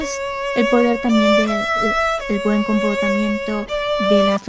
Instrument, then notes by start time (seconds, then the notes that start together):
violin
0.00 C#5
1.09 D5
1.47 E5
2.20 C#5
3.68 D5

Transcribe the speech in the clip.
es el poder también del el buen comportamiento de las